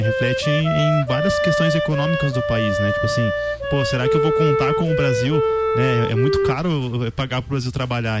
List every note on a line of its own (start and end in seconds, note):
0.00 0.41 C5
0.41 0.62 D5
0.63 1.05 E5
1.06 1.91 D5
1.91 2.31 C#5
2.31 3.58 D5
3.59 4.01 C#5
4.01 4.85 A4
4.85 5.27 B4
5.29 6.13 A4
6.13 6.55 G4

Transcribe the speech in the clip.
Reflete em, em várias questões econômicas do país, né? Tipo assim, pô, será que eu vou contar com o Brasil, né? É muito caro eh, pagar para o Brasil trabalhar.